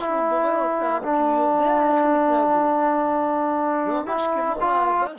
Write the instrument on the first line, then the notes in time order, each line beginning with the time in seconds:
trombone
0.00 E4
1.02 D4
4.06 E4
4.60 F4